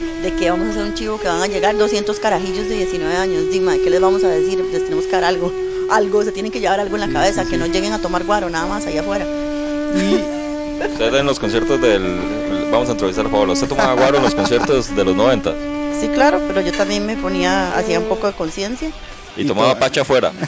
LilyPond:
\new Staff \with { instrumentName = "viola" } { \time 4/4 \tempo 4 = 105 e'2 gis'2 | fis'1~ | fis'1 | e'2. d'4~ |
d'1 | e'4 d'2 cis'4 | d'2 cis'4 d'4~ | d'2 cis'4 a4 | }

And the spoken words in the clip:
de que vamos a hacer un chivo que van a llegar 200 carajillos de 19 años. Dime, ¿qué les vamos a decir? Les tenemos que dar algo, algo, se tienen que llevar algo en la Sí, cabeza, sí, que sí. no lleguen a tomar guaro nada más allá afuera. Y Usted en los conciertos del. Vamos a entrevistar a Paola. ¿Usted tomaba guaro en los conciertos de los 90 Sí, claro, pero yo también me ponía, hacía un poco de conciencia. y Y tomaba to- pacha afuera?